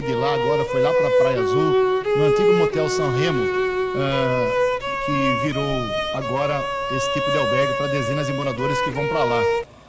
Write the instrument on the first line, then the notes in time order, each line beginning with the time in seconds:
violin
0.00 A#4
0.68 B4
1.35 F#4
2.04 G#4
2.72 F#4
4.10 B4
4.80 C#5
5.51 D#5
6.21 C#5
8.57 B4
8.94 A#4